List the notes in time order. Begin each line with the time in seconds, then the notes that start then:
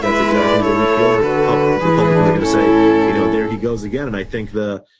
0.00 G#3 E4 B4 E5
0.35 D5
0.60 A3 A4 C#5
1.20 D3 F#4 B4
1.80 E3 E4 G#4
2.10 D4
2.37 A2 C#4 E4 A4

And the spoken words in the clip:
That's exactly what we feel. And Repu- Republicans are going to say, you know, there he goes again. And I think the